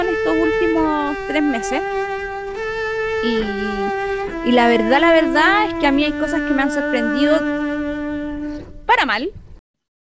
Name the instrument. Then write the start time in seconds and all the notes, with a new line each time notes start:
cello
0.00 A4
0.84 G4
2.55 A4
3.42 G4
4.29 E4
6.01 D4